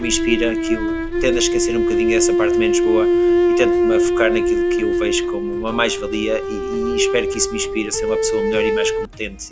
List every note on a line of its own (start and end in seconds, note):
0.00 1.11 E4
1.11 5.63 F4
5.67 7.92 G4
7.92 9.05 A4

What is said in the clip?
me inspira que eu tendo a esquecer um bocadinho dessa parte menos boa e tento-me focar naquilo que eu vejo como uma mais-valia e, e, espero que isso me inspire a ser uma pessoa melhor e mais competente